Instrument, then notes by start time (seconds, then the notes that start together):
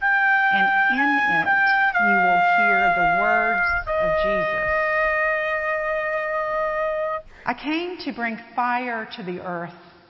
trumpet
0.00 G5
0.95 G#5
1.45 G5
1.93 F5
3.86 D#5